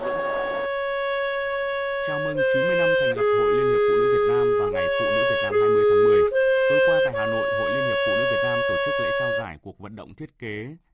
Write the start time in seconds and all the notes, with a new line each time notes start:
0.00 C#5
2.35 C5
3.15 G#4
4.72 C#5
5.50 G#4
6.30 C5
7.12 C#5